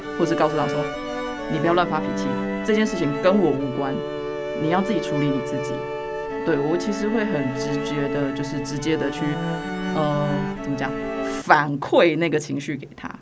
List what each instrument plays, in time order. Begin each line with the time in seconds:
0.00 cello D4, viola A4, violin D5 F#5
0.48 cello C#4
0.92 cello B3, viola D4
1.36 cello A3, violin C#5
1.81 cello G3, violin B4 E5
2.68 cello A3, viola C#4, violin A4
3.59 cello D3, viola F#4, violin D5
6.28 cello A3, viola C#4, violin E5
8.73 cello D3, viola D4, violin F#5
9.16 cello E3
9.63 cello F#3
10.12 cello G3
10.56 cello A3, viola C#4, violin E5
11.00 violin G4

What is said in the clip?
或是告诉他说，你不要乱发脾气，这件事情跟我无关，你要自己处理你自己。对我其实会很直觉的，就是直接的去，呃，怎么讲，反馈那个情绪给他。